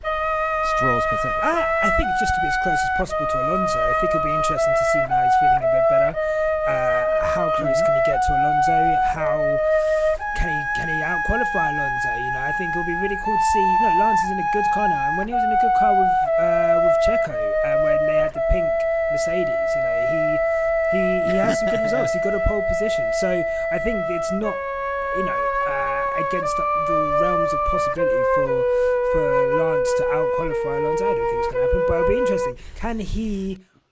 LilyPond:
\new Staff \with { instrumentName = "flute" } { \time 4/4 \tempo 4 = 59 dis''4. e''8 fis''4 dis''4~ | dis''8 e''8 fis''8 e''8 dis''4. e''8 | fis''4 dis''4 gis''2~ | gis''4 a''4 gis''4 fis''4 |
e''4 dis''4 e''2~ | e''1 | cis''2 d''4. c''8 | b'2 ais'4 b'4 | }